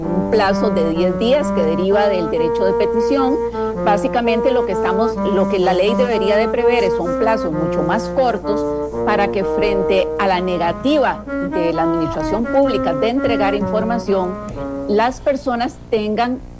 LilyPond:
\new Staff \with { instrumentName = "bassoon" } { \time 4/4 \tempo 4 = 128 g,4 g4 fis4 g4 | a4 ais2~ ais8 a8 | f4 ais4 a4 g4 | f8 g8 a4 ais4 c'4 |
f2 d4 ais,4 | dis2 gis2 | cis'8 dis'8 e'4 dis'8 cis'8 c'4 | cis'4 fis4 gis4 cis4 | }